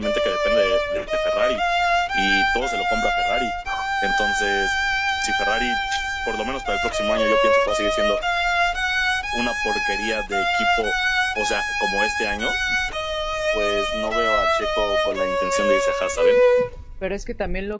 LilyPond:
\new Staff \with { instrumentName = "violin" } { \time 4/4 \tempo 4 = 115 d''2 dis''4 f''4 | g''4 f''2 g''4~ | g''1~ | g''8. f''8 dis''8 cis''4 dis''4 f''16~ |
f''8. fis''4 gis''2 f''16~ | f''8. fis''4 gis''2 fis''16~ | fis''8. dis''2~ dis''16 e''4 | dis''4 cis''2 b'4 | }